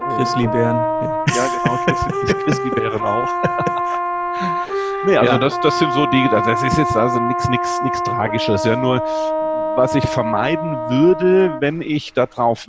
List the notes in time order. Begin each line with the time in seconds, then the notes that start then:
0.00 F4
0.44 D#4
1.28 F4
2.10 G4
2.98 F4
4.69 G4
5.50 F4
8.26 D#4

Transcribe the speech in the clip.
Äh. Nee. Ja, genau, Grizzlybeeren auch. Nee, also ja. das, das sind so die, das ist jetzt also nichts, nichts, nichts Tragisches. Ja, nur was ich vermeiden würde, wenn ich darauf